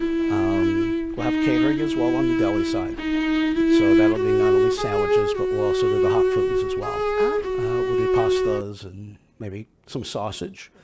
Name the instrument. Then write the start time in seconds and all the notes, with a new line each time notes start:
viola
0.00 E4
1.18 D#4
1.77 E4
2.98 D#4
3.55 E4
4.16 F#4
4.77 G#4
5.34 F#4
6.82 G#4
7.43 F#4